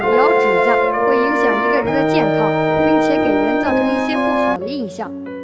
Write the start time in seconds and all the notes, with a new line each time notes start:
0.00 A3 F4 C5 F5
0.92 A#3 A#4 D5
1.84 D#3 D#4 G5
2.76 D#4
3.22 D4
3.65 C4 C5 G#5
4.12 F4 D5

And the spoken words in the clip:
咬指甲会影响一个人的健康，并且给人造成一些不好的印象，